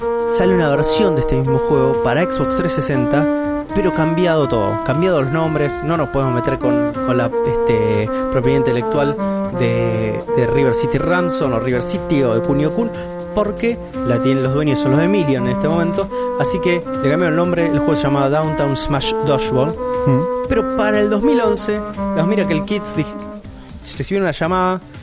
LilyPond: \new Staff \with { instrumentName = "bassoon" } { \time 4/4 \tempo 4 = 82 ais4 dis4 ais4 c'4 | d'4 dis'4 e'4 f'4~ | f'8 e'8 d'8 c'8 ais4 c'8 ais8 | a8 g8 f4 ais4 c'4 |
f2. c'4 | d'4 g4 b4 c'4 | d'4 dis'4 a4 b4 | c'4 ais8 gis8 g4 gis4 | }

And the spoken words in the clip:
sale una versión de este mismo juego para Xbox 360, pero cambiado todo, cambiado los nombres, no nos podemos meter con, con la este, propiedad intelectual de, de River City Ransom o River City o de Kunio Kun, porque la tienen los dueños, son los de Million en este momento, así que le cambiaron el nombre, el juego se llama Downtown Smash Dodgeball, Mm. pero para el 2011, los Miracle Kids recibieron una llamada.